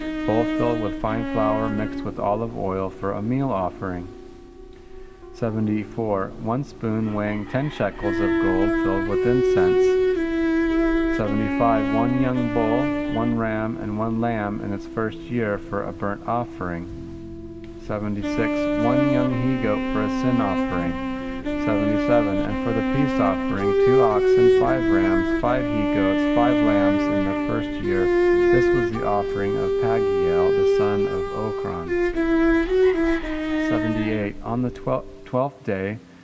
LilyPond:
\new Staff \with { instrumentName = "viola" } { \time 4/4 \tempo 4 = 56 dis'4 cis'4 fis'2~ | fis'2.~ fis'8 e'8~ | e'8 fis'4 e'4 cis'4 d'8~ | d'8 e'2.~ e'8~ |
e'4 d'4 c'2 | d'4 c'4 g'8 fis'8 e'8. d'16~ | d'2 f'4 g'4~ | g'4.~ g'16 f'16 e'8 fis'16 e'16 dis'4 | }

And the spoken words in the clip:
both filled with fine flour mixed with olive oil for a meal offering. 74. One spoon weighing 10 shekels of gold filled with incense. 75. One young bull, one ram, and one lamb in its first year for a burnt offering. 76. One young he goat for a sin offering. 77. And for the peace offering, two oxen, five rams, five he goats, five lambs in the first year. This was the offering of Pagiel, the son of Ochran. 78. On the twelfth day,